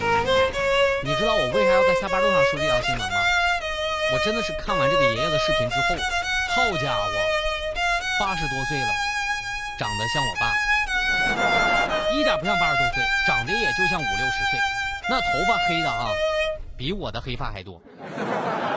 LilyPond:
\new Staff \with { instrumentName = "violin" } { \time 4/4 \tempo 4 = 116 ais'8 c''8 cis''4 dis''4 c''4 | cis''4 dis''8 f''16 fis''16 f''4 dis''4~ | dis''4 cis''4 dis''4 f''8 fis''16 f''16 | fis''8 f''8 dis''2 f''8 fis''8 |
gis''2. ais''4 | gis''4 fis''4 f''4 dis''4 | f''4 g''4 gis''4 g''4~ | g''4 f''2 dis''4 | }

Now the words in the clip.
你知道我为啥要在下班路上说这条新闻吗？我真的是看完这个爷爷的视频之后，好家伙，八十多岁了，长得像我爸，一点不像八十多岁，长得也就像五六十岁，那头发黑的哈，比我的黑发还多。